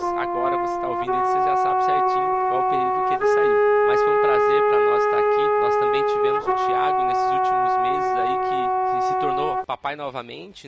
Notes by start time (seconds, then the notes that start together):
0.00 F4
1.06 F#4
3.20 G#4
6.45 F#4